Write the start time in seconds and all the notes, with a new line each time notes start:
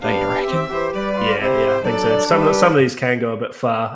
0.00 B3 D4 G4 F5
0.43 C4 E5
0.69 E3 G4 C5
0.93 G3 B4 D5
1.16 F4
1.37 C3 E4 G4 C5
1.82 F#3 D4 A4 D5
2.29 G3 G4 B4